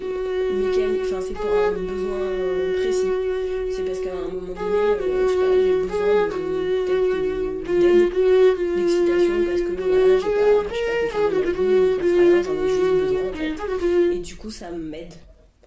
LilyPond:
\new Staff \with { instrumentName = "viola" } { \time 4/4 \tempo 4 = 135 fis'2. gis'4 | fis'1~ | fis'2~ fis'16 gis'4 fis'8.~ | fis'4~ fis'16 gis'4 fis'4.~ fis'16~ |
fis'4~ fis'16 f'4 fis'4 f'8.~ | f'2 fis'4 gis'4 | ais'4 gis'8 fis'16 f'16 fis'4 f'4 | fis'2 dis'8 gis'16 fis'16 f'4 | }